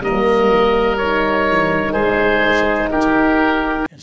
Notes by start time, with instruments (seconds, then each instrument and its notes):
0.00 tuba G3, horn A#3, oboe A#4 D#5
0.97 horn D#4, oboe C#5
1.93 tuba G#3, oboe G#4 C5
2.91 tuba D#4, oboe G4 A#4